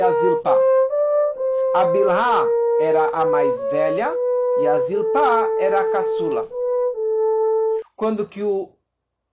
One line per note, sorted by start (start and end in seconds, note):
0.00 0.44 A#4
0.44 0.89 C5
0.89 1.34 D5
1.36 2.24 C5
2.24 3.13 A#4
3.13 3.56 B4
3.56 4.01 C#5
4.02 4.91 B4
4.91 6.47 A4
6.50 6.93 B4
6.93 7.82 A4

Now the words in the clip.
a Zilpa. A Bilha era a mais velha e a Zilpa era a caçula. Quando que o